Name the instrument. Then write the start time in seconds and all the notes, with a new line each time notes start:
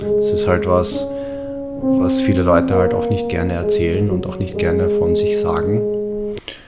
tuba
0.00 G#3
0.91 C#4
1.81 C4
2.69 A#3
3.61 G#3
4.08 F#3
4.55 G#3